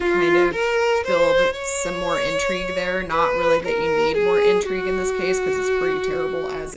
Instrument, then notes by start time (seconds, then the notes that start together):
violin
0.00 F4
0.52 A#4
1.04 C5
1.52 C#5
3.10 B4
3.64 A#4
4.14 G#4
4.65 F#4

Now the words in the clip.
kind of build some more intrigue there. Not really that you need more intrigue in this case because it's pretty terrible as